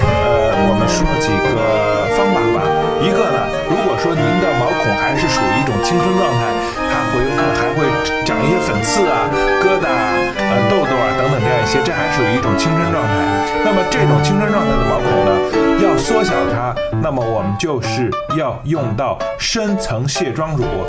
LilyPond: <<
  \new Staff \with { instrumentName = "violin" } { \time 4/4 \tempo 4 = 116 dis''2 g''4 f''4~ | f''4 dis''2. | f''4 g''4 a''4 ais''4~ | ais''4 gis''2 g''4 |
f''2 g''4 gis''4 | d''4 e''4 fis''4 g''4 | e''4 fis''2. | e''4 d''4 e''4 fis''4 | }
  \new Staff \with { instrumentName = "viola" } { \time 4/4 c''4 ais'8 gis'8 ais'8 g'8 c''4 | ais'8 f'8 g'2 ais'4~ | ais'2 c''4 d''4~ | d''4 dis''4 ais'2 |
c''4 ais'8 gis'8 g'4 c''4 | b'4 c''2 b'4 | a'1~ | a'8 g'8 fis'4 e'4 a'8 b'8 | }
  \new Staff \with { instrumentName = "saxophone" } { \time 4/4 gis'4 dis'2. | d'4 ais2 g'4 | f'4 dis'2 f'4~ | f'4 dis'4 f'4 dis'4~ |
dis'4 d'2 e'8 f'8 | g'2 a'4 d'4 | e'4 d'2. | cis'4 d'4 a'8 g'8 fis'4 | }
  \new Staff \with { instrumentName = "double bass" } { \time 4/4 gis4 g8 f8 dis4 gis4 | ais4 dis2 dis'4 | d'4 dis'4 c'4 ais4~ | ais4 c'4 d'4 dis'4 |
a4 ais4 b4 c'4 | g4 c'4 b8 a8 b4 | cis'4 d'2 d4 | a4 b4 cis'4 d'8 cis'8 | }
>>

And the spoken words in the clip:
呃，我们说几个方法吧。一个呢，如果说您的毛孔还是属于一种青春状态，它会还会长一些粉刺啊、疙瘩啊、呃痘痘啊等等这样一些，这还属于一种青春状态。那么这种青春状态的毛孔呢，要缩小它，那么我们就是要用到深层卸妆乳。